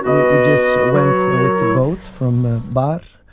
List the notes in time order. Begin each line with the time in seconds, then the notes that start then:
0.00 B2 F#4 B4 D#5
0.92 F#3 C#5
1.35 A#4
1.57 E4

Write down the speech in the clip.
we, we just went with the boat from uh, Bar